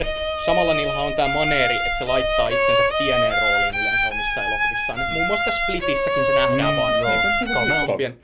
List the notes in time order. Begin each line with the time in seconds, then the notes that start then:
0.02 D#5
1.23 F5
2.06 D#5
2.50 C#5
2.90 D#5
3.30 F5
3.72 G5
4.10 G#5
4.95 F5
5.80 C#5
6.61 D#5
7.03 F5
7.46 F#5